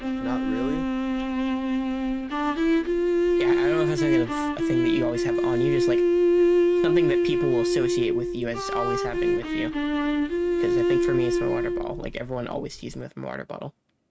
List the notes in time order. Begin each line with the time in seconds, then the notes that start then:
0.00 C4
2.30 D4
2.56 E4
2.85 F4
3.97 E4
4.28 D4
4.58 E4
5.13 F4
8.54 G4
9.13 F4
9.43 D#4
9.72 D4
10.29 F4